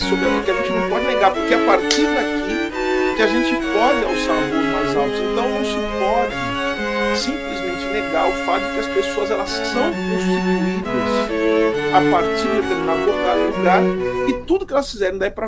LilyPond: <<
  \new Staff \with { instrumentName = "violin" } { \time 4/4 \tempo 4 = 133 fis''4 cis''4 d''4 e''4 | fis''4. g''8 a''4 gis''4 | fis''4 gis''8 fis''8 e''4 dis''4~ | dis''2 f''8 fis''4. |
f''1~ | f''4 fis''4 a''2 | e''4 cis''4 fis''4 e''4 | fis''8 e''8 d''4 cis''4 b'4 | }
  \new Staff \with { instrumentName = "violin" } { \time 4/4 ais'8 b'8 cis''8 ais'8 b'4 a'4~ | a'2 b'2 | cis''4 gis'2.~ | gis'4 c''4 cis''4 c''4 |
cis''1~ | cis''1 | b'4 a'2~ a'8 g'8 | fis'4. gis'8 ais'4 b'4 | }
  \new Staff \with { instrumentName = "viola" } { \time 4/4 cis'4 fis'2 e'4 | d'4. e'8 fis'4 e'4~ | e'4 dis'4 cis'4 c'4~ | c'4 gis'2.~ |
gis'1~ | gis'4 cis'4 fis'2 | b4 e'4 d'4 cis'4~ | cis'4 d'8 e'8 fis'2 | }
  \new Staff \with { instrumentName = "cello" } { \time 4/4 fis8 gis8 ais8 fis8 b4 cis'4 | d'2 dis'4 e'4 | ais4 c'4 cis'4 gis4~ | gis2 cis'4 gis4 |
cis'1~ | cis'4 a8 gis8 fis2 | gis4 a4 d4 a4 | ais4 b4 fis4 b,4 | }
>>